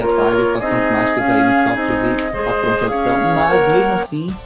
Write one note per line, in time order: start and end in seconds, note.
0.00 0.59 A#3
0.00 0.58 F4
0.00 0.58 A#4
0.00 0.60 C#5
0.59 1.18 C4
0.59 1.17 D#4
0.59 2.32 G#4
0.59 1.18 D#5
1.17 1.71 C#4
1.17 1.75 C#4
1.17 1.75 F5
1.71 2.32 C4
1.71 2.29 D#4
1.71 2.87 D#5
2.33 2.87 G#3
2.33 3.47 G#4
2.33 2.90 C5
2.87 3.44 C#4
2.87 4.06 C#5
2.87 3.45 F5
3.47 4.06 A#3
3.47 4.05 A#4
3.47 4.04 F#5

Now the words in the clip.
atalho, faço umas mágicas aí nos softwares e tá pronta a edição, mas mesmo assim,